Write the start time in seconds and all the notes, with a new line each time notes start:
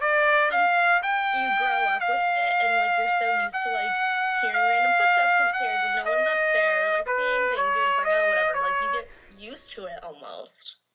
0.00 D5
0.51 F5
1.02 G5
2.00 F5
3.52 F#5
4.53 F5
5.52 F#5
6.05 D#5
7.06 B4
7.56 C#5
8.04 D#5
8.53 C#5